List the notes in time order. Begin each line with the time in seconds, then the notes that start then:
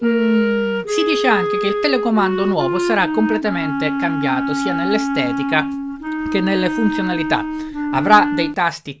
0.00 A#4
0.85 G#4
2.12 F#4
2.56 F4
2.98 D#4
3.41 C#4
6.00 D#4
7.71 D4